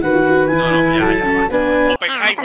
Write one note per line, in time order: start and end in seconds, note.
0.00 0.50 D#3
0.00 0.51 F#4
0.00 0.99 B4
0.00 0.46 F#5
0.46 0.99 E3
0.46 1.23 E4
0.46 0.96 G#5
0.99 1.48 F#3
0.99 1.49 A4
0.99 1.50 A5
1.23 1.47 C#4
1.48 1.96 B3
1.48 1.96 D4
1.48 1.96 B4
1.48 1.96 G#5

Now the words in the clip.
No, no, pues ya, ya, basta, basta. ah, Oppenheimer.